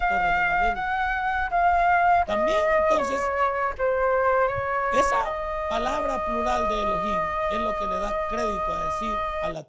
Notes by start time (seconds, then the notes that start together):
0.00 F5
0.75 F#5
1.50 F5
2.27 D#5
2.98 C#5
3.78 C5
4.48 C#5
5.23 D#5